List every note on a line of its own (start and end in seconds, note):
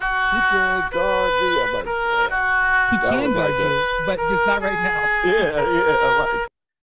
0.00 0.91 F#4
0.91 1.83 B4
1.85 2.29 A#4
2.29 3.21 F#4
3.24 4.16 B4
4.17 4.60 A#4
4.60 5.52 G#4
5.56 6.48 A#4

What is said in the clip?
He can't guard me. I'm like damn. He can guard like you a, but just not right now. Yeah yeah like